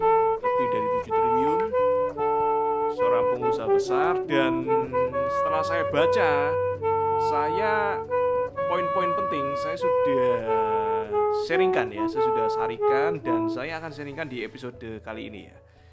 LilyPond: \new Staff \with { instrumentName = "saxophone" } { \time 4/4 \tempo 4 = 141 a'4 b'4. a'4. | b'4 a'2 b'4 | a'8 g'8 fis'4 e'4 a'8 b'8 | cis''2 b'2 |
a'2. b'4 | cis''2. b'4~ | b'8 a'4. gis'4 fis'4 | e'8 a'4. gis'4 e'4 | }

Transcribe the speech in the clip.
Lebih dari 7 triliun seorang pengusaha besar dan setelah saya baca saya poin-poin penting saya sudah sharingkan ya saya sudah sarikan dan saya akan sharingkan di episode kali ini ya.